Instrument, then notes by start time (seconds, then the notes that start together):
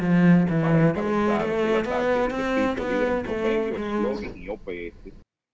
cello
0.00 F3
0.49 E3
0.94 G#3
1.40 A3
1.85 B3
2.30 C4
2.78 B3
3.26 A3
3.76 G#3